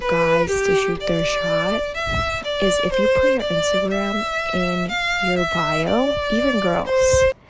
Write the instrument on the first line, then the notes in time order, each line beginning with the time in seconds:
violin
0.00 B4
0.47 G4
1.00 D5
1.94 E5
2.44 D5
2.90 C5
3.39 D5
3.90 E5
4.88 F5
5.36 E5
5.86 D5
6.86 C5